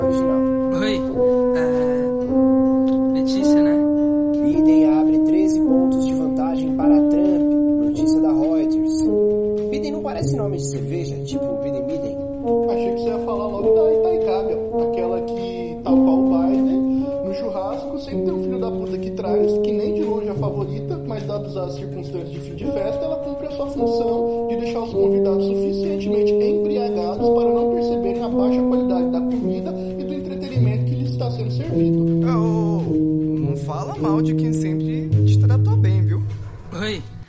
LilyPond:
\new Staff \with { instrumentName = "tuba" } { \time 4/4 \tempo 4 = 53 c'4 b4 c'4 d'4 | dis'4 c'4 d'4 dis'4 | gis4 cis4 cis'4 ais4 | a4 ais4 c'4 cis'4 |
fis4 gis4 cis2 | cis'4 ais4 g4 gis4 | ais4 b4 fis4 b,4 | e4 dis8 cis8 dis4 gis,4 | }